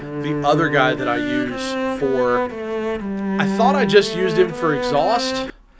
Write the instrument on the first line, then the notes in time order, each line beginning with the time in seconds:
cello
0.00 D3
0.98 D4
1.49 C4
2.00 B3
2.50 A3
3.00 G3
3.99 A3
4.49 B3
4.98 C4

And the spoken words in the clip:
the other guy that I use for, I thought I just used him for exhaust,